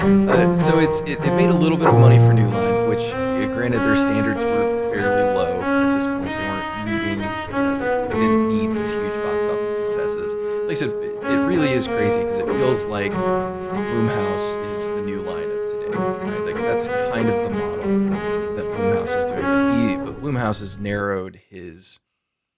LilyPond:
\new Staff \with { instrumentName = "double bass" } { \time 4/4 \tempo 4 = 96 g8 f8 dis4 f4 ais,4 | ais4 c'4 cis'4 ais4 | b4 cis'4 dis'4 e'8 dis'8 | cis'8 b8 a4 gis2~ |
gis2 cis'8 c'8 ais4 | gis4 fis4 gis2~ | gis4. fis8 gis8 ais8 b8 ais8 | gis8 g8 gis4 ais8 b8 cis'4 | }